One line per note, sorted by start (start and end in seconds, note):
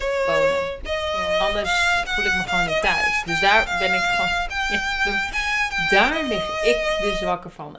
0.00 0.80 C#5
0.85 1.64 D#5
1.64 2.05 F5
2.06 2.46 F#5
2.47 2.67 F5
2.67 2.83 D#5
2.83 3.24 G#5
3.27 3.66 G5
3.66 4.48 F5
4.50 5.31 G5
5.33 5.70 G#5
5.70 6.11 G5
6.12 7.33 D#5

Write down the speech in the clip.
wonen. Ja. Anders voel ik me gewoon niet thuis. Dus daar ben ik gewoon. Ja, daar lig ik dus wakker van.